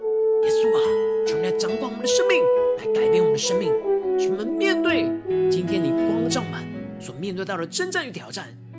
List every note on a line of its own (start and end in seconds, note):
0.00 2.00 A4
2.00 2.80 B4
2.82 3.42 A4
3.43 3.62 B4
3.62 3.82 A4
3.83 4.01 G4
4.01 4.41 F#4
4.41 5.21 E4
5.24 5.63 F#4
5.63 6.43 E4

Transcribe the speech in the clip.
耶稣啊，求你来掌管我们的生命，来改变我们的生命，使我们面对今天你光照满所面对到的征战与挑战，